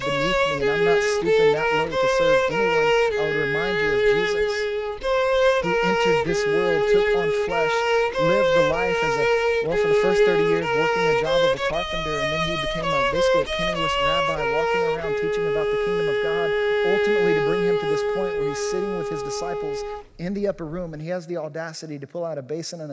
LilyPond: \new Staff \with { instrumentName = "violin" } { \time 4/4 \tempo 4 = 96 cis''4 gis'4 a'8 ais'8 c''4 | ais'4 gis'2. | c''4 ais'4 gis'2 | ais'4 c''4 ais'4. gis'8~ |
gis'4 ais'4 c''8 cis''16 dis''4~ dis''16~ | dis''8 cis''8 c''8 dis''8 cis''4 ais'4 | gis'1~ | gis'1 | }